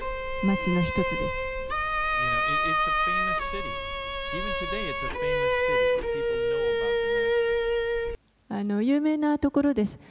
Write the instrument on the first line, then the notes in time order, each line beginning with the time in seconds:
viola
0.00 C5
1.70 D#5
3.39 C#5
5.14 B4
6.02 A#4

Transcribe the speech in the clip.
街の一つです。あの有名なところです。